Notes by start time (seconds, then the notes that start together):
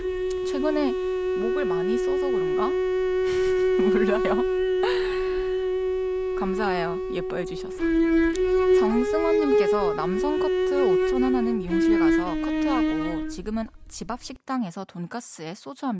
0.00 F#4
7.79 E4
8.34 F#4
8.89 G#4
9.98 F#4
11.70 E4
12.25 D#4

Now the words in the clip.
최근에 목을 많이 써서 그런가? 몰라요. 감사해요. 예뻐해 주셔서. 정승원님께서 남성 커트 5천원 하는 미용실 가서 커트하고 지금은 집 앞 식당에서 돈가스에 소주 한